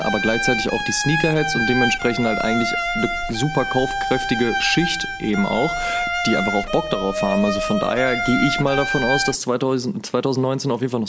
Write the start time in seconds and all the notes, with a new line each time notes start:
0.00 G5
0.68 G#5
1.35 G5
1.99 F5
3.33 G5
5.32 F5
6.67 D#5
7.95 F5
8.66 G5